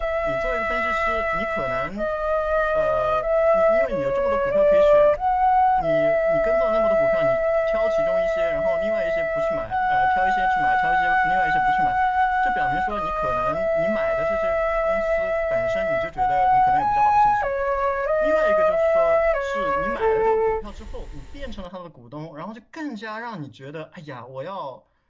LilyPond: \new Staff \with { instrumentName = "flute" } { \time 4/4 \tempo 4 = 93 e''2. dis''4~ | dis''4 e''4 cis''4 d''4 | fis''4 e''2.~ | e''2. fis''4~ |
fis''1 | dis''4 e''2.~ | e''4 fis''4 gis''4 cis''4 | dis''4 e''4 cis''4 a'4 | }